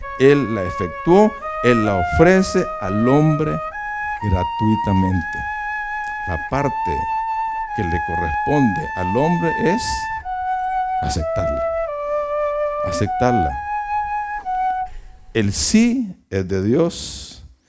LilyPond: \new Staff \with { instrumentName = "flute" } { \time 4/4 \tempo 4 = 129 cis''2. dis''4 | f''4 dis''2. | gis''4 ais''2 gis''4~ | gis''2 a''2~ |
a''8 gis''2~ gis''8 a''4~ | a''2 fis''2 | e''4. d''2~ d''8 | fis''4 gis''2 fis''4 | }